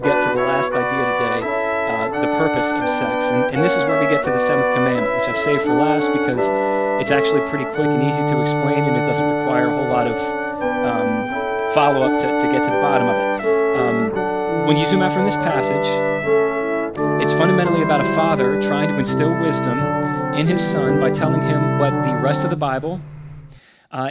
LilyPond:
<<
  \new Staff \with { instrumentName = "trumpet" } { \time 4/4 \tempo 4 = 85 b'8 cis''8 d''4 e''4 fis''4 | g''4 fis''8 e''8 d''4 e''4 | fis''4 e''2 fis''4~ | fis''2. g''4~ |
g''4 fis''4 g''4 e''4 | fis''2 e''2 | d''4 c''4 b'4 a'4~ | a'4 g'4 a'2 | }
  \new Staff \with { instrumentName = "horn" } { \time 4/4 fis'4 b'4 a'2 | b'4 cis''4 b'4. a'8~ | a'4 b'4 a'2~ | a'2. b'4 |
a'2 b'4 a'4~ | a'4. b'16 cis''16 b'4 a'8 e'8 | fis'4 e'4 d'4 e'4 | d'8 c'8 b4 e'4 d'8 c'8 | }
  \new Staff \with { instrumentName = "trombone" } { \time 4/4 d'8 e'8 fis'4 e'4 d'4~ | d'4 cis'4 fis'4 e'4 | d'8 cis'8 d'4 cis'4 d'4~ | d'1 |
e'4 d'2 cis'4 | d'2. cis'4 | a4 g2. | fis4 g2 fis4 | }
  \new Staff \with { instrumentName = "tuba" } { \time 4/4 b2 cis'4 d'4 | b4 ais4 b4 cis'4 | d'4 g4 a4 d4~ | d4 d'4 cis'4 b4 |
cis'4 d'4 g4 a8 g8 | fis8 e8 d4 g4 a4 | d4 e8 fis8 g4 c4 | d4 e8 d8 c4 d4 | }
>>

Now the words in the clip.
get to the last idea today uh, the purpose of sex. And, and this is where we get to the seventh commandment, which I've saved for last because it's actually pretty quick and easy to explain, and it doesn't require a whole lot of um, follow up to, to get to the bottom of it. Um, when you zoom out from this passage, it's fundamentally about a father trying to instill wisdom in his son by telling him what the rest of the Bible uh,